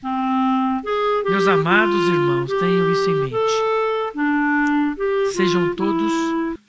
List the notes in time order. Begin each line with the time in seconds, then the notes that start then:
0.03 C4
0.83 G#4
1.23 G4
1.65 F4
2.47 G4
3.31 A4
4.14 D4
4.96 G4
5.33 F4
5.76 E4